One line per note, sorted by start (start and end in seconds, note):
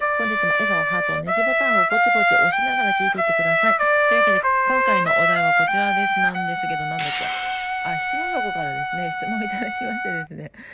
0.00 1.25 D5
1.27 1.90 E5
1.90 2.52 F5
2.52 3.15 G5
3.17 3.78 E5
3.78 4.42 D5
4.43 5.05 C5
5.05 5.35 E5
5.35 5.67 F5
5.67 6.30 G5
6.34 10.27 F#5